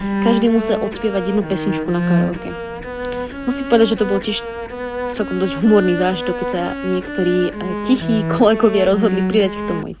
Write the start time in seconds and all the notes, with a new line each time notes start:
0.00 G3
0.45 A3
0.95 A#3
1.42 D#3
1.86 F3
2.36 A#3
2.83 B3
3.31 C#4
3.97 B3
4.23 A#3
4.70 B3
5.16 C#4
5.63 D4
6.09 B3
6.56 C#4
7.05 D4
7.52 G#3
8.00 E3
8.44 A3
8.91 F#3
9.41 G#3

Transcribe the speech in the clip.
každý musel odspievať jednu pesničku na karaoke. Musím povedať, že to bol tiež celkom dosť humorný zážitok, keď sa niektorí e, tichí kolegovia rozhodli pridať k tomu aj